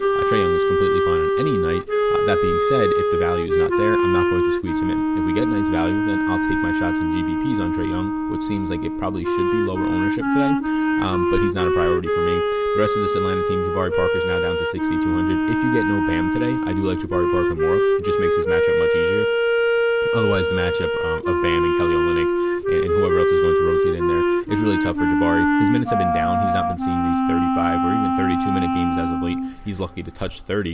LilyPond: \new Staff \with { instrumentName = "clarinet" } { \time 4/4 \tempo 4 = 65 g'2 gis'4.~ gis'16 g'16 | f'4 dis'2.~ | dis'2 f'8 dis'8 cis'8 dis'8 | f'8 fis'8 gis'2 ais'4 |
dis'2~ dis'8 f'8 g'8 gis'8 | ais'2. f'4~ | f'8 g'16 gis'16 g'4 f'8 dis'8 d'4 | ais4 c'2. | }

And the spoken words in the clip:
uh, Trae Young is completely fine on any night. Uh, that being said, if the value is not there, I'm not going to squeeze him in. If we get nice value, then I'll take my shots in GPPs on Trae Young, which seems like it probably should be lower ownership today, um, but he's not a priority for me. The rest of this Atlanta team, Jabari Parker is now down to 6,200. If you get no Bam today, I do like Jabari Parker more. It just makes his matchup much easier. Otherwise, the matchup uh, of Bam and Kelly Olynyk and, and, whoever else is going to rotate in there is really tough for Jabari. His minutes have been down. He's not been seeing these 35 or even 32 minute games as of late. He's lucky to touch 30.